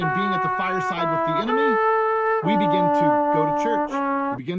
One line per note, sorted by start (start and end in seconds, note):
0.00 0.97 F#4
0.97 1.45 E4
1.47 2.43 A4
2.43 3.89 D4
3.89 4.38 C#4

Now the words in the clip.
and being at the fireside with the enemy, we begin to go to church. We begin